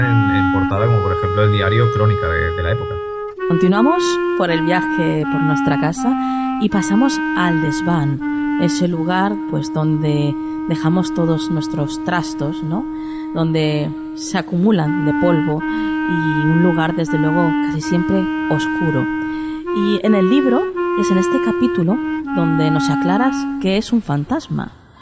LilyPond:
\new Staff \with { instrumentName = "clarinet" } { \time 4/4 \tempo 4 = 81 cis'4 gis'2.~ | gis'8 fis'8 f'4 dis'4 cis'4 | c'4 dis'2 d'4 | dis'1~ |
dis'1 | d'4 dis'2 d'4 | dis'2~ dis'8 f'8 fis'4 | f'4. dis'8 cis'2 | }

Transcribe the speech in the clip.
en, en portada como por ejemplo el diario Crónica de, de la época. Continuamos por el viaje por nuestra casa y pasamos al desván, ese lugar pues donde dejamos todos nuestros trastos, ¿no? Donde se acumulan de polvo y un lugar desde luego casi siempre oscuro. Y en el libro es en este capítulo donde nos aclaras que es un fantasma